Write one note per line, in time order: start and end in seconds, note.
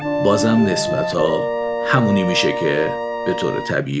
0.00 0.56 D4
0.00 3.71 F4
0.00 0.60 D5
0.00 1.14 A5
0.56 0.85 G3
0.56 1.17 D#5
0.86 1.15 F3
1.16 3.71 A#3
1.16 3.71 D5
1.16 3.71 A#5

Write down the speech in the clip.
بازم نسبت ها همونی میشه که به طور طبیعی